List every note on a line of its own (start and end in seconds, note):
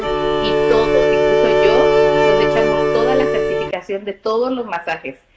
0.00 3.71 D3
0.00 3.71 F#4
0.00 3.68 A4
0.00 3.69 D5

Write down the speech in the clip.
Y todos, incluso yo, nos echamos toda la certificación de todos los masajes,